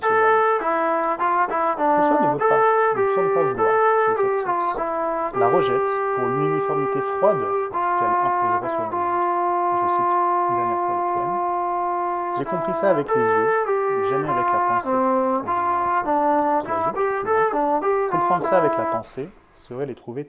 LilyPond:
\new Staff \with { instrumentName = "trombone" } { \time 4/4 \tempo 4 = 101 a'4 e'4 f'8 e'8 d'4 | a'4 g'4 a'4 g'8 f'8 | e'4 g'2.~ | g'4 f'4. e'8 f'4~ |
f'1~ | f'4 e'4 a'4 g'4 | f'4 c'4 f'4 d'4 | e'8 g'8 a'8 d'8 g'8 f'8 e'4 | }